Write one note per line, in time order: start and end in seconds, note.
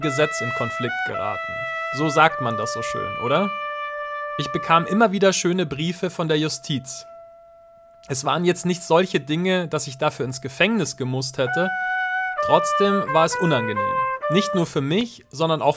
0.01 0.87 E5
0.87 1.10 F#5
1.13 2.27 E5
2.28 5.02 D5
5.02 11.43 E5
11.45 12.37 F#5
12.37 13.05 D5
13.06 13.29 C5
13.30 13.75 B4
13.75 14.21 C5
14.21 14.67 D5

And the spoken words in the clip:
Gesetz in Konflikt geraten. So sagt man das so schön, oder? Ich bekam immer wieder schöne Briefe von der Justiz. Es waren jetzt nicht solche Dinge, dass ich dafür ins Gefängnis gemusst hätte, trotzdem war es unangenehm. Nicht nur für mich, sondern auch